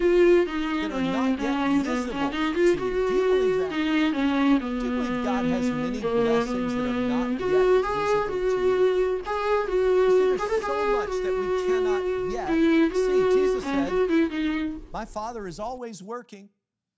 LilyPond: \new Staff \with { instrumentName = "viola" } { \time 4/4 \tempo 4 = 130 f'4 dis'4 c'4 cis'4 | b8 cis'8 dis'8 f'8 fis'2 | dis'4 cis'4 b2~ | b4 ais4 b2 |
fis'4 gis'4 fis'2 | gis'4 fis'4. gis'16 a'16 gis'4 | fis'2. e'4 | fis'4. cis'8 fis'8 e'8 dis'4 | }